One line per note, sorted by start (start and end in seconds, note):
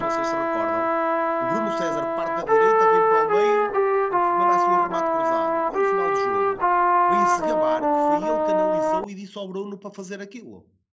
0.00 2.46 E4
2.47 3.28 A4
3.28 3.69 G#4
3.73 4.11 G4
4.11 4.90 F4
4.90 5.72 E4
5.73 6.56 G4
6.61 7.40 F4
7.40 7.80 D#4
7.80 8.20 D4
8.20 9.02 D#4